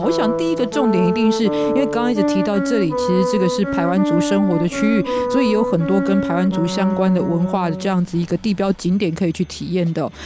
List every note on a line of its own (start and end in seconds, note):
0.00 0.70 E3
0.70 1.41 A3
1.41 2.13 D3
2.13 2.49 D4
2.49 2.86 C#4
2.89 3.60 B3
3.60 3.94 C#4
3.94 4.67 D4
4.70 5.03 C#4
5.03 5.75 B3
5.78 6.50 C#4
6.50 7.95 F#3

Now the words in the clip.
我想第一个重点一定是因为刚刚一直提到这里，其实这个是排湾族生活的区域，所以有很多跟排湾族相关的文化的这样子一个地标景点可以去体验的。